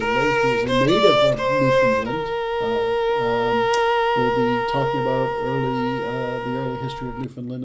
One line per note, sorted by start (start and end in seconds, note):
0.00 0.65 A#4
0.67 0.87 C5
0.87 1.32 D5
1.38 2.04 C5
2.04 7.23 A#4